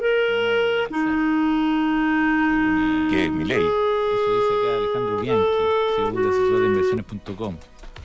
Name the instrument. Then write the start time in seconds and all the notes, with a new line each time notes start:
clarinet
0.00 A#4
0.90 D#4
3.51 G#4
5.26 A4
6.13 F#4